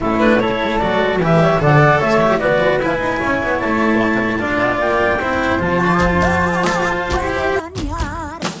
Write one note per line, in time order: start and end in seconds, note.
0.00 0.81 A3
0.00 0.19 C#4
0.00 0.39 E4
0.00 0.20 A4
0.19 0.39 D4
0.19 0.40 B4
0.40 0.80 E4
0.40 1.20 A4
0.40 0.78 C#5
0.78 1.19 F#3
0.78 1.20 F#4
0.78 1.18 D5
1.19 1.59 E3
1.19 1.59 G4
1.19 1.41 B4
1.19 1.63 E5
1.41 1.61 C#5
1.59 2.00 D3
1.59 2.19 A4
1.59 1.98 D5
1.59 2.00 F#5
1.98 2.39 A3
1.98 2.38 C#5
1.98 2.39 E5
2.20 2.40 G4
2.39 2.79 B3
2.39 2.80 F#4
2.39 3.18 B4
2.39 2.79 D5
2.79 2.99 E4
2.79 4.39 E4
2.79 3.59 G#5
2.99 3.19 D#4
3.18 3.42 C#4
3.18 4.38 C#5
3.42 3.62 B3
3.59 4.41 A3
3.59 4.79 A5
4.39 4.79 D4
4.39 5.19 F4
4.39 5.19 D5
4.79 5.19 A#3
4.79 5.60 G5
5.19 5.60 C4
5.19 5.59 E4
5.19 7.59 C5
5.59 6.80 F3
5.59 7.19 F4
5.59 7.20 A5
6.83 7.21 F4
7.20 7.60 E4
7.20 7.60 G4
7.20 7.60 G5